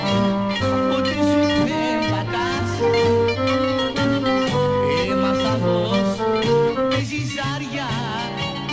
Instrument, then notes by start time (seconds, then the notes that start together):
bassoon
0.01 G3
0.59 C4
1.14 D4
1.68 D#4
2.26 F4
2.78 A#3
3.35 C4
3.94 C#4
4.21 C4
4.51 B3
5.06 C4
5.59 F3
5.88 G3
6.17 A3
6.44 A#3
6.74 C4